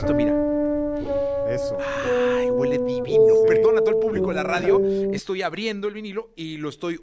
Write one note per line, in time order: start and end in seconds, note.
0.01 1.03 D4
1.03 2.04 C#4
2.04 3.07 B3
3.10 4.13 A3
4.14 4.66 F#3
4.66 5.17 G3